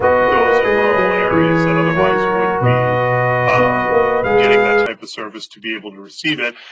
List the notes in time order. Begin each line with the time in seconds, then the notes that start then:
0.00 B3 F#4 B4 D#5
0.35 A#3
0.63 G#3 G#4
0.96 F#3
1.30 E3 C#5
1.95 F#3 F#4 A#4
2.60 B2 B4 D#5
3.56 B3
3.91 A#3
4.23 G#3 G#4 F5